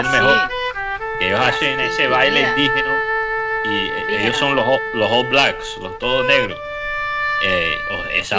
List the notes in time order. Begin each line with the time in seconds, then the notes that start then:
0.02 F#4
0.48 B4
0.74 G4
0.99 A4
6.01 B4
6.49 D5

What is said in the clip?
es el mejor, sí. que ellos hacen ese baile indígena y eh, ellos son los, all- los All Blacks, los todos negros. Eh, esa